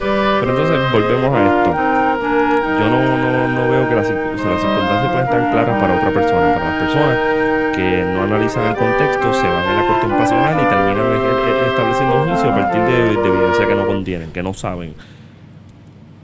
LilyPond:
<<
  \new Staff \with { instrumentName = "flute" } { \time 4/4 \tempo 4 = 137 d''4 dis''2 f''4 | g''4 gis''4 g''2~ | g''2 dis''4 f''4~ | f''4 g''4 f''4 g''4~ |
g''2.~ g''8 f''8 | g''2 a''4 g''4 | f''4 e''2 g''4 | f''4. dis''8 d''2 | }
  \new Staff \with { instrumentName = "oboe" } { \time 4/4 b'4 c''2 ais'4~ | ais'1~ | ais'2 c''2 | ais'1~ |
ais'2.~ ais'8 c''8 | d''4 c''2 b'8 c''8 | d''4 c''2.~ | c''4 a'4 ais'2 | }
  \new Staff \with { instrumentName = "clarinet" } { \time 4/4 g'2 gis'4 f'4 | dis'4 d'4 dis'2~ | dis'1 | d'4 dis'4. d'8 dis'4~ |
dis'2~ dis'8 f'8 g'8 gis'8 | g'2 f'4. e'8 | d'8 g'2.~ g'8 | c'4 f'2. | }
  \new Staff \with { instrumentName = "bassoon" } { \time 4/4 g4 c'2 d'4 | c'4 ais4 dis'2 | dis2 gis8 g8 gis8 f8 | ais8 gis8 g8 dis8 ais4 dis4~ |
dis2. dis'4 | b4 c'4 f'8 e'8 d'4 | b4 c'2~ c'8 ais8 | a8 g8 f4 ais2 | }
>>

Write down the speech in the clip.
Pero entonces volvemos a esto. Yo no, no, no veo que las, circu- o sea, las circunstancias pueden estar claras para otra persona. Para las personas que no analizan el contexto, se van en la cuestión pasional y terminan e- e- estableciendo un juicio a partir de, de evidencia que no contienen, que no saben.